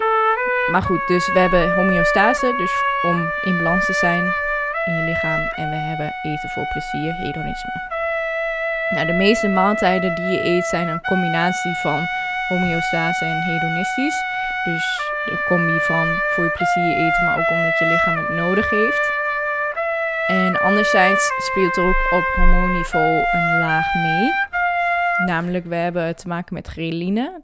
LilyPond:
\new Staff \with { instrumentName = "trumpet" } { \time 4/4 \tempo 4 = 76 a'8 b'8 cis''4 d''4 cis''4 | d''2 e''4 fis''4~ | fis''2 e''2~ | e''2 fis''2~ |
fis''2. d''4~ | d''4 f''4 e''4 d''4~ | d''4 e''4 d''4 c''4~ | c''4 f''4 g''4 f''4 | }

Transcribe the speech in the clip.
Maar goed, dus we hebben homeostase, dus om in balans te zijn in je lichaam. En we hebben eten voor plezier, hedonisme. Nou, de meeste maaltijden die je eet zijn een combinatie van homeostase en hedonistisch. Dus de combi van voor je plezier eten, maar ook omdat je lichaam het nodig heeft. En anderzijds speelt er ook op hormoonniveau een laag mee. Namelijk, we hebben te maken met ghreline.